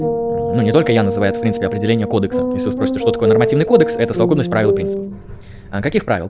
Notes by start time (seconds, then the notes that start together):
0.00 A#3
2.31 B3
2.77 C4
2.99 A#3
3.21 A3
3.67 A#3
4.14 F3
4.61 G3